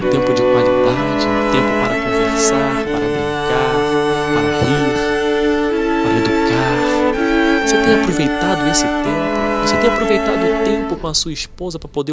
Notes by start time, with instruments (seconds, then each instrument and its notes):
0.00 cello B2, viola D4, violin F#4 B4
0.93 cello G#3, violin B4 E5
1.89 cello A3, viola C#4, violin A4
2.84 cello D3, viola D4, violin F#5
4.78 cello D4
5.70 cello C#4, viola E4, violin A5
6.67 cello B3, viola D4
7.12 cello C#4, viola E4, violin G5
7.61 cello A3, viola C#4
8.10 viola D4, cello D4, violin F#5
9.04 cello G#3, violin B4 E5
10.00 cello A3, viola C#4, violin A4